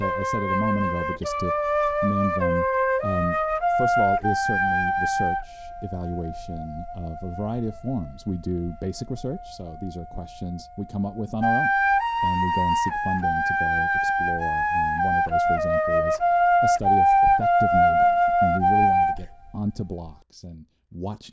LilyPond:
\new Staff \with { instrumentName = "flute" } { \time 4/4 \tempo 4 = 100 c''2 d''2 | c''4 dis''4 f''4 g''4~ | g''4 f''2.~ | f''1~ |
f''2. g''4 | ais''4. gis''8 g''2 | gis''4 g''8 f''8 dis''4 f''4 | g''4 f''2 g''4 | }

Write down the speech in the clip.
I, I said it a moment ago, but just to name them. Um, first of all, is certainly research evaluation of a variety of forms. We do basic research, so these are questions we come up with on our own and we go and seek funding to go explore. Um, one of those, for example, was a study of effective neighboring, and we really wanted to get onto blocks and watch